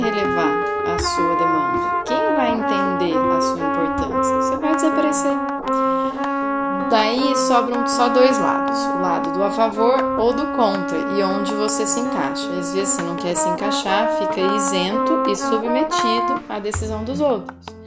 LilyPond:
\new Staff \with { instrumentName = "trombone" } { \time 4/4 \tempo 4 = 117 gis'2 f'2 | dis'4 cis'4 c'4 cis'4 | c'4 cis'2 c'4 | cis'2 c'4 cis'4~ |
cis'2. c'4 | cis'1~ | cis'2 dis'8 cis'8 dis'4 | cis'4 c'4 cis'8 dis'8 f'4 | }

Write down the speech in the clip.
relevar a sua demanda? Quem vai entender a sua importância? Você vai desaparecer. Daí sobram só dois lados: o lado do a favor ou do contra, e onde você se encaixa. Às vezes você não quer se encaixar, fica isento e submetido à decisão dos outros.